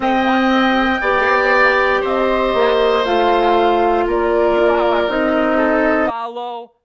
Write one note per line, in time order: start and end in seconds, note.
0.00 0.97 C4
0.00 1.00 C4
0.00 1.01 D#5
0.00 2.04 G5
1.01 2.02 B3
1.01 3.04 G4
1.01 2.01 D5
2.01 2.54 C4
2.01 4.04 C5
2.01 3.04 D#5
2.54 3.04 A#3
3.04 4.06 A3
3.04 5.08 F4
3.04 4.06 F5
4.06 5.08 A#3
4.06 5.57 A#4
4.06 5.09 D5
5.08 6.10 C4
5.08 6.10 D#4
5.08 6.10 D#5
5.57 6.08 A4